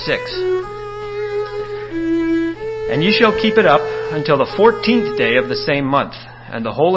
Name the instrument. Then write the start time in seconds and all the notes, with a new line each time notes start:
viola
0.00 B4
0.31 F#4
0.62 G#4
1.91 E4
2.56 A4
4.48 G#4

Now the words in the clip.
6. And ye shall keep it up until the fourteenth day of the same month, and the whole